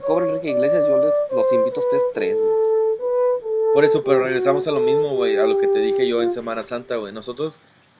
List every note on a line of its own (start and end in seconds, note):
0.00 0.42 C#5
0.46 1.29 D5
1.29 1.71 C5
1.71 2.14 B4
2.15 2.99 A4
2.99 3.41 B4
3.41 4.04 A4
4.04 4.24 G4
4.24 4.66 F#4
4.67 5.09 A4
5.09 6.15 G4
6.17 6.38 F4